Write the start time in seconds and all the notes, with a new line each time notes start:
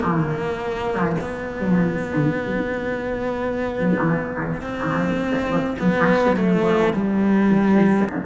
0.00 A#3
1.20 B3
4.60 C4
5.78 B3
6.36 A3
6.93 G3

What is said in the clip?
are Christ's hands and feet. We are Christ's eyes that look compassion in the world, as Teresa of